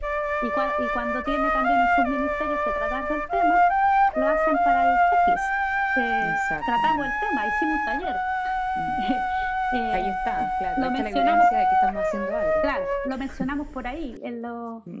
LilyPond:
\new Staff \with { instrumentName = "flute" } { \time 4/4 \tempo 4 = 146 d''2. dis''4 | f''4 d''2. | f''4 g''4 dis''4 f''4~ | f''4 g''2. |
ais''4 gis''2~ gis''8 fis''8~ | fis''1~ | fis''2. f''4 | fis''4 dis''8 cis''8 dis''4 cis''4 | }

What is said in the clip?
Y, y, cuando tiene también en sus ministerios que tratar del tema, lo hacen para el checklist. Eh, tratamos el tema, hicimos un taller. Mm. Eh, ahí está, claro, lo mencionamos, la de que estamos haciendo algo. Claro, lo mencionamos por ahí, en los, mm.